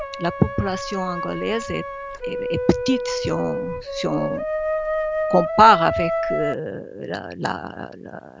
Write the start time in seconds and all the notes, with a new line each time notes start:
0.00 C#5
2.19 B4
3.84 C#5
4.37 D#5
5.46 E5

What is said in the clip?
la population angolaise est, petite si on, si on, compare avec euh,